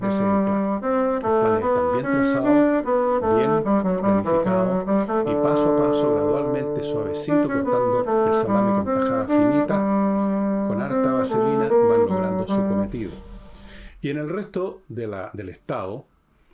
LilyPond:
\new Staff \with { instrumentName = "bassoon" } { \time 4/4 \tempo 4 = 149 g2 c'4 a4 | b4 cis'4 d'4 b4 | a4 g8 fis8 g8 e8 fis4 | g8 a8 d2.~ |
d2 d'8 cis'8 b4 | a4 g4 c'4 d'4 | g2. c'4 | a4 ais4 fis4 g4 | }